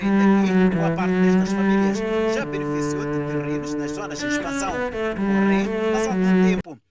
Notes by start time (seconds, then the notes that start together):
0.01 G3
0.47 F#3
0.73 E3
0.98 F#3
1.46 G3
1.94 A3
2.40 D3
4.19 D4
4.43 C#4
4.70 B3
4.92 A3
5.17 G3
5.65 A3
6.09 F#3